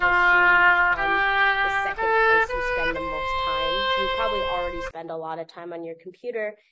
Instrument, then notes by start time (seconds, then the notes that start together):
oboe
0.00 F4
0.96 G4
1.97 A4
2.49 B4
2.94 C5